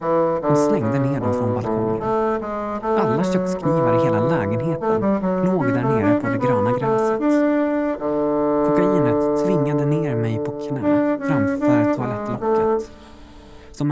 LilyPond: \new Staff \with { instrumentName = "bassoon" } { \time 4/4 \tempo 4 = 150 e4 d4 cis4 b,4 | a,4 a4 gis4 a4 | fis4 e2. | a8 g8 fis4 cis'8 a8 d'8 cis'8 |
b4 a4 d'2 | d1~ | d2. d'4 | cis'4 d'4 gis4 a4 | }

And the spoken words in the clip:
Hon slängde ner dem från balkongen. Alla köksknivar i hela lägenheten låg där nere på det gröna gräset. Kokainet tvingade ner mig på knä framför toalettlocket. Som